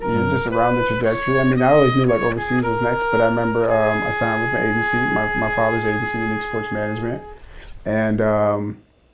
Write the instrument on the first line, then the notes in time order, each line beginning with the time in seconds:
oboe
0.00 A#4
0.51 B4
1.04 C#5
1.56 D#5
2.07 C#5
2.37 G#4
2.62 A#4
3.68 G#4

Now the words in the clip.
You're just around the trajectory. I mean, I always knew like overseas was next, but I remember um, I signed with my agency, my, my father's agency, Unique Sports Management. And, um,